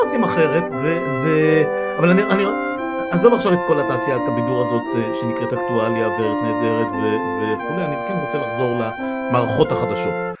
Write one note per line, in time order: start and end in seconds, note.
0.00 0.71 B3
0.00 0.70 D4
0.00 2.76 G4
0.00 0.69 D5
0.70 1.38 C4
0.70 1.41 C4
0.70 1.39 E5
1.38 2.07 G3
1.38 2.05 B3
1.38 2.08 D5
2.05 3.09 C4
2.05 2.42 C4
2.05 2.42 E5
2.42 2.77 D4
2.42 2.77 F5
2.77 3.10 E4
2.77 4.15 C5
2.77 3.46 G5
3.10 3.45 C4
3.10 3.46 E4
3.46 4.84 F4
3.46 3.79 F4
3.46 4.15 A5
3.79 4.13 E4
4.15 4.82 D4
4.15 4.85 D5
4.15 5.53 A#5
4.82 5.51 E4
4.82 5.53 G4
4.82 6.22 C5
5.53 8.98 F4
5.53 6.23 F4
5.53 6.21 A5
6.21 6.91 D4
6.21 6.90 D5
6.21 6.90 A#5
6.90 7.59 C4
6.90 7.59 A4
6.90 7.58 A5
7.58 8.97 A#3
7.58 8.99 D5
7.58 9.63 G5
8.97 9.66 C4
8.97 9.68 E4
8.97 10.35 C5
9.63 10.35 F3
9.63 10.35 A4
9.63 10.32 F5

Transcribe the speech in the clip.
עושים אחרת, ו, ו, אבל אני, אני, עזוב עכשיו את כל התעשיית הבידור הזאת אה, שנקראת אקטואליה וארץ נהדרת ו- וכולי, אני כן רוצה לחזור למערכות החדשות.